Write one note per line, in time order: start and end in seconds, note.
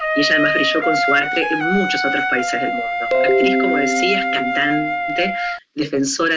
0.00 0.80 D#5
0.81 1.21 F5
1.21 1.41 F#5
1.41 1.60 G#5
1.60 2.37 F#5
2.37 5.57 F5